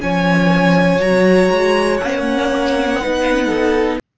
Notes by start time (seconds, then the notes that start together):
0.00 F3 C#4 C#5 G#5
0.99 F#3 F#4 A#5
1.51 G#3
1.97 A#3 C#4 F#5
3.01 B3 D#4 B4
3.46 A4